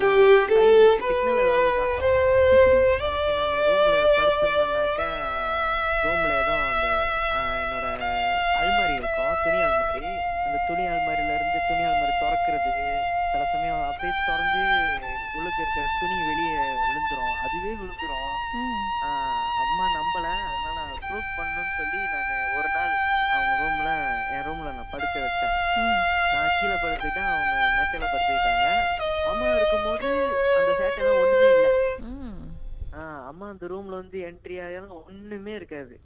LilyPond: \new Staff \with { instrumentName = "violin" } { \time 4/4 \tempo 4 = 60 g'8 a'8 b'4 c''4 d''4~ | d''4 e''2. | f''4 e''4 f''2~ | f''2 g''4 a''4~ |
a''2 ais''2~ | ais''4 g''2.~ | g''4 f''2 g''4 | f''4 dis''4 cis''4 c''4 | }